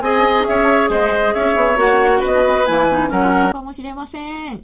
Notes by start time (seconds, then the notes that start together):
0.00 C4 G#4 D#5 G#5
0.45 C#4 C#5 E5
0.89 G#3 C5 D#5
1.34 C#4 C#5 E5
1.55 B3
1.76 A#3 F#4 F#5
2.19 B4 D#5
2.26 B3
2.66 E3 E4 G#5
2.90 D#4
3.08 F#3 C#4 A#4 F#5